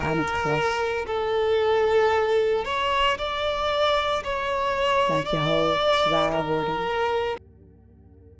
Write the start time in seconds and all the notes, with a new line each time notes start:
0.00 A#4
1.06 A4
2.65 C#5
3.18 D5
4.23 C#5
5.25 D5
6.31 A#4